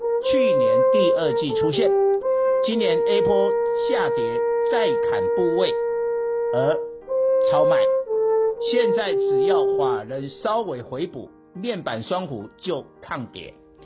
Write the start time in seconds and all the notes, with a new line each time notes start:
0.00 A#4
0.22 C5
1.21 A#4
1.48 A4
1.72 G4
2.21 C5
2.71 A#4
7.07 C5
8.06 A4
8.56 A#4
9.04 G4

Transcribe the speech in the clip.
去年第二季出现。今年 A 波下跌再砍部位。而超卖，现在只要法人稍微回补，面板双虎就抗跌。